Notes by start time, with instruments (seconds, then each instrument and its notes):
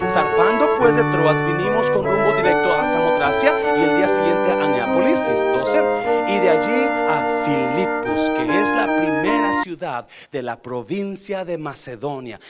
0.00 tuba F#3, trombone F#4, horn A4, trumpet C#5
0.29 tuba A3
0.40 trombone E4
0.79 tuba D3, trombone F#4, trumpet D5
1.61 tuba B3, horn B4
2.01 tuba C#4, trombone E4, horn A4, trumpet E5
2.42 trombone D4, tuba D4, trumpet F#5
2.79 tuba B3, horn B4, trumpet G5
3.21 tuba C#4, trombone E4, horn A4
3.61 trombone D4, tuba D4, trumpet F#5
4.03 tuba G3, horn B4, trumpet G5
4.83 tuba C4, trombone D#4, horn C5
5.24 tuba A#3, horn G4
5.60 tuba G#3, horn C5, trumpet F5
6.03 tuba A#3, trombone D4, horn A#4
8.04 trombone D#4, tuba D#4, trumpet G5
8.46 tuba D4, trombone F4, trumpet G#5
8.85 trombone D#4, tuba D#4, trumpet G5
9.05 trumpet G#5
9.25 tuba D4, trombone F4, trumpet A#5